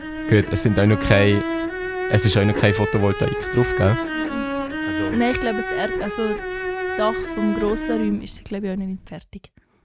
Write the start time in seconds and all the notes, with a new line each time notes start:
0.00 D#4
0.45 E4
0.67 D#4
0.86 C#4
1.29 E4
1.68 F#4
2.34 G#4
2.61 A4
3.00 G#4
3.42 F#4
3.85 E4
4.06 D#4
4.27 C#4
4.70 D#4
5.14 F#4
6.01 G#4
6.38 F#4
7.24 E4
7.70 D#4